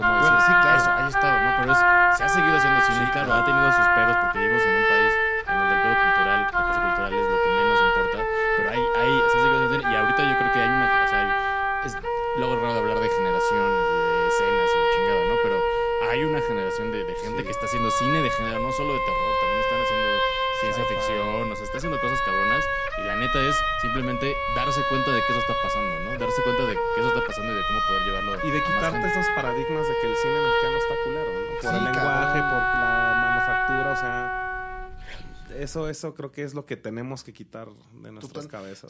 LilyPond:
\new Staff \with { instrumentName = "oboe" } { \time 4/4 \tempo 4 = 55 f'4 g'8 f'8 g'4 f'4 | a'4 g'4 f'8 ais'4 a'8 | ais'4 g'2 ais'4~ | ais'1 |
cis''4 c''2. | cis''4 dis''4 cis''2 | b'8 ais'8 dis''4 cis''8 gis'8 ais'4~ | ais'4 fis'2. | }